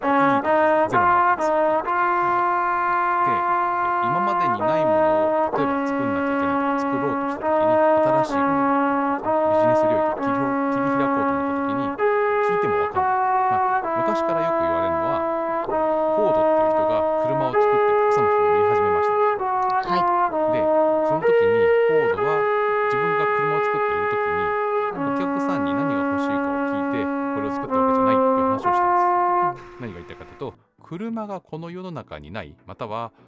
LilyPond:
\new Staff \with { instrumentName = "trombone" } { \time 4/4 \tempo 4 = 65 cis'8 dis'8 f'8 dis'8 f'2~ | f'4 dis'4 cis'2 | dis'4 cis'4 dis'4 cis'4~ | cis'4 gis'4 fis'4 e'4~ |
e'4 dis'2 gis'4~ | gis'4 fis'8 f'8 dis'4 ais'4 | gis'2. cis'4~ | cis'2 c'4 f'4 | }